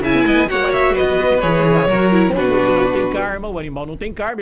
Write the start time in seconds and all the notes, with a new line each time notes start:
0.00 C#3 E4 E5 G#5
0.25 B3 D#5
0.47 A#3 F#4 C#5 F#5
0.72 E5
0.94 B3 B4 D#5
1.40 E3 G#4 C#5
1.86 F#3 F#4 A#4
2.11 E4
2.34 B2 D4 F#4 B4